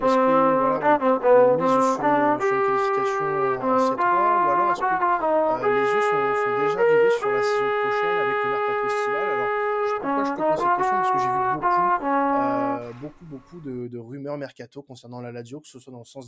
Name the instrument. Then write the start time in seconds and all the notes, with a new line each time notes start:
trombone
0.00 C4
0.81 D4
1.00 C4
1.22 B3
1.58 C4
2.01 D4
2.39 G4
3.60 C4
3.97 F4
4.81 F#4
5.01 F4
5.20 D#4
5.62 G#4
6.77 A#4
7.21 G#4
10.02 C#4
10.38 D#4
10.58 F4
10.78 F#4
11.62 F4
12.00 C#4